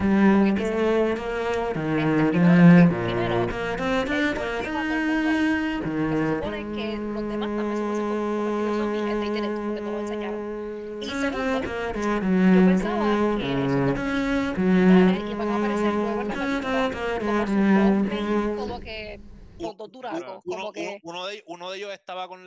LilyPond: \new Staff \with { instrumentName = "cello" } { \time 4/4 \tempo 4 = 103 g4 a4 ais4 dis4 | f4 ais,4 ais8 c'8 d'8 ais8 | dis'2 dis4 gis4~ | gis1~ |
gis2. cis'8 c'8 | ais8 gis8 fis4 gis4 cis4 | cis'4 fis4 gis2 | cis'8 c'8 ais8 gis8 g4 gis4 | }